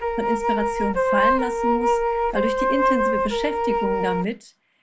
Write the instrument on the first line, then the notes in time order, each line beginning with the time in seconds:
flute
0.00 A#4
0.94 C5
1.38 A#4
2.35 C5
3.29 A#4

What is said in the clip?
von Inspiration fallen lassen muss, weil durch die intensive Beschäftigung damit